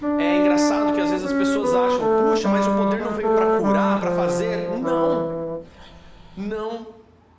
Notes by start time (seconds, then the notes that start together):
0.00 D4
1.23 C#4
1.60 B3
1.99 A3
2.43 G3
2.98 G#3
3.21 A3
3.61 G3
4.00 F3
4.80 E3